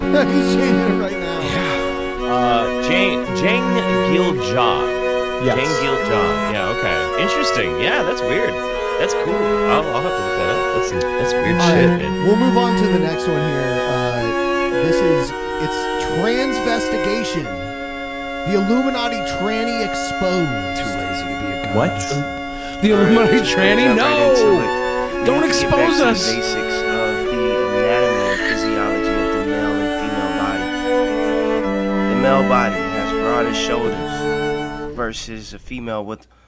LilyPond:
<<
  \new Staff \with { instrumentName = "violin" } { \time 4/4 \tempo 4 = 55 fis'4 cis''4 dis''4 cis''4 | dis''4 e''4 fis''8 e''8 dis''4~ | dis''8 e''8 fis''4 gis''4 ais''4 | gis''2 fis''2 |
f''1~ | f''4 fis''8 gis''8 a''4 gis''4 | fis''4 d''4 e''4 fis''4~ | fis''4 e''2 fis''4 | }
  \new Staff \with { instrumentName = "violin" } { \time 4/4 cis'4 fis'2 ais'4 | b'2 cis''4 b'4~ | b'4 cis''4 b'4 ais'4 | dis''4 cis''8 b'8 ais'4 c''4 |
cis''1~ | cis''4 a'8 b'8 cis''2~ | cis''4 b'4 a'2 | b'2 a'2 | }
  \new Staff \with { instrumentName = "viola" } { \time 4/4 ais4 cis'4 b4 fis'4~ | fis'4 gis'4 fis'2 | gis'4 fis'4. f'8 fis'4~ | fis'4 f'4 fis'2 |
gis'1~ | gis'4 fis'2 f'4 | fis'2 e'4 d'4~ | d'2 cis'4 a4 | }
  \new Staff \with { instrumentName = "cello" } { \time 4/4 fis4 ais4 b4 fis4 | b4 ais8 gis8 ais4 b4 | ais8 gis8 ais4 b8 f8 fis4 | b4 cis'4 dis'2 |
cis'1~ | cis'4 d'4 cis'8 b8 cis'4 | a4 b4 cis'4 d'8 cis'8 | b8 a8 g4 a4 d4 | }
>>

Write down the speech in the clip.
He's changing it right now. Uh, Jang Jang Gilja. Yes. Jang Gilja. Yeah. Okay. Interesting. Yeah, that's weird. That's cool. I'll I'll have to look that up. That's that's weird All shit, right, man. We'll move on to the next one here. Uh, this is it's transvestigation. The Illuminati tranny exposed. Too lazy to be a god. What? The All right, Illuminati we're just gonna tranny? no. right into it. We Don't have to get back expose to us. The basics of the anatomy and physiology of the male and female body. The male body has broader shoulders versus a female with